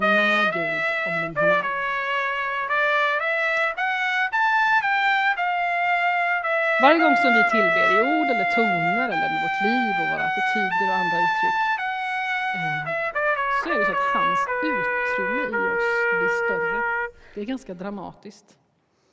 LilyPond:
\new Staff \with { instrumentName = "trumpet" } { \time 4/4 \tempo 4 = 112 dis''4 e''4. d''8 cis''4~ | cis''4 d''4 e''4 fis''4 | a''4 g''4 f''2 | e''4 f''4 e''4 f''4~ |
f''4 g''2 fis''4 | a''2 fis''2 | e''8 d''8 cis''8 d''8 cis''4 b'4~ | b'4 ais'2. | }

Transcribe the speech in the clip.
med Gud om vem han är. Varje gång som vi tillber i ord eller toner eller med vårt liv och våra attityder och andra uttryck eh, så är det så att hans utrymme i oss blir större. Det är ganska dramatiskt.